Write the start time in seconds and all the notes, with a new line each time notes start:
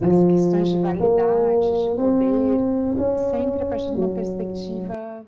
0.00 F3
1.00 A#3
1.97 C4
2.97 C#4
3.95 F#3